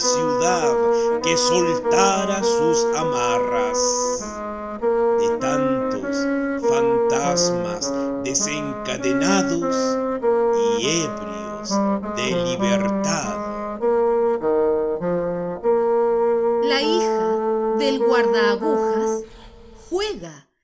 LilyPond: \new Staff \with { instrumentName = "bassoon" } { \time 4/4 \tempo 4 = 100 b4 ais4 b4 ais8 gis8 | ais4 b2 gis4 | ais4 c'4 cis'4 ais4 | f4 cis4 gis4 cis'4 |
c'4 ais4 gis4. g8 | gis8 f8 g4 gis4 ais4 | dis4 f4 ais2 | a2 ais4 a4 | }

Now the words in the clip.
ciudad que soltara sus amarras. De tantos fantasmas desencadenados y ebrios de libertad. La hija del guardaagujas juega